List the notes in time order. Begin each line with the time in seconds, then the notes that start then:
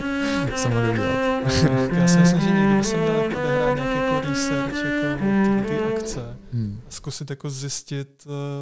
0.00 C#4
0.50 C4
0.71 A#3
0.96 C4
1.42 C3
1.90 F3
2.38 G3
2.84 A3
3.33 B3
3.77 C4
4.23 C#4
4.70 D4
5.19 G3
5.63 A3